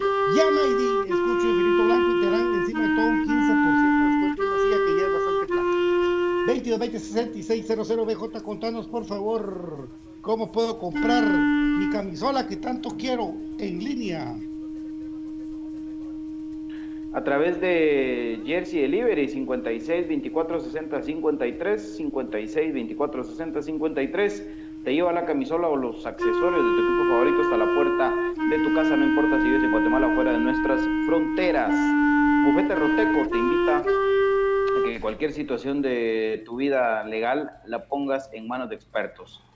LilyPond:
\new Staff \with { instrumentName = "clarinet" } { \time 4/4 \tempo 4 = 55 g'4 f'4. dis'8 d'4 | g'4 f'4 dis'2~ | dis'2 d'4 dis'4~ | dis'1~ |
dis'1~ | dis'1 | f'2 dis'2~ | dis'4 d'4 dis'8 f'8 g'4 | }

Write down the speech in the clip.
llama y di, escucho Infinito Blanco y te darán encima de todo un 15% de descuento en una silla que ya es bastante plata. 2220 BJ, contanos por favor cómo puedo comprar mi camisola que tanto quiero en línea. A través de Jersey Delivery 56 24 60 53 56 24 60 53 te lleva la camisola o los accesorios de tu equipo favorito hasta la puerta de tu casa, no importa si vives en Guatemala o fuera de nuestras fronteras. Bufete Roteco te invita a que cualquier situación de tu vida legal la pongas en manos de expertos.